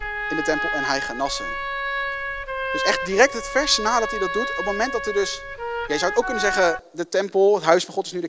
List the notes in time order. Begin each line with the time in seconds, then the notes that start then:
0.00 G#4
1.24 C#5
2.46 C5
3.10 C#5
5.58 A#4
5.88 G#4
6.20 F#4